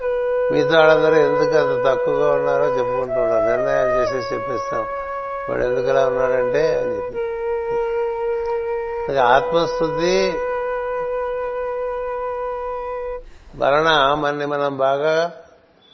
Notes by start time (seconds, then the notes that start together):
0.00 B4
3.06 E5
3.56 D#5
4.06 C#5
5.62 B4
7.13 A#4
9.15 B4